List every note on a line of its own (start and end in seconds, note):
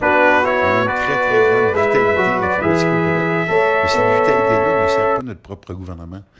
0.01 1.29 B3
0.01 0.44 D4
0.01 0.86 F#4
0.01 0.45 B4
0.44 0.86 E4
0.44 0.87 C#5
0.86 1.73 F#4
0.86 3.47 B4
0.86 1.74 D5
1.29 1.72 A3
1.72 2.16 G#3
1.72 2.16 E4
1.72 2.40 E5
2.16 2.60 F#3
2.16 2.60 F#4
2.41 2.61 D5
2.61 3.48 E3
2.61 3.47 G#4
2.61 5.21 E5
3.47 3.92 A3
3.47 5.21 A4
3.47 5.21 C#5
3.93 4.34 B3
4.34 5.21 C#4